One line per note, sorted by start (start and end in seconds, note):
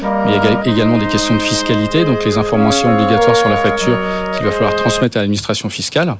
0.00 0.64 G3
0.00 0.63 A#3
0.00 0.64 A#4
0.00 2.54 D#5
0.64 2.51 G#3
0.64 1.90 D#4
0.64 2.52 C5
1.90 3.16 G#4
2.51 2.83 C#4
2.51 4.41 C#5
2.51 3.78 F5
2.85 3.14 C4
3.14 3.46 A#3
3.14 4.42 A#4
3.47 3.78 G#3
3.78 4.43 F#3
3.78 5.04 D#5
4.42 5.04 G#3
4.42 5.04 G#4
4.42 5.04 C5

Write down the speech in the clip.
mais il y a également des questions de fiscalité, donc les informations obligatoires sur la facture qu'il va falloir transmettre à l'administration fiscale.